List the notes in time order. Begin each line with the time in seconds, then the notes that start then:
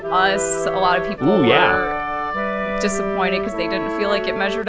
0.00 E3 G4 B4 E5
0.61 C#5
1.17 D3 A4 D5 F#5
2.33 G3 B4 E5
2.92 G4
3.44 E4 C#5
3.51 A3
4.05 F#4
4.35 G4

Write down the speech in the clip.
us. A lot of people Ooh, yeah. were disappointed because they didn't feel like it measured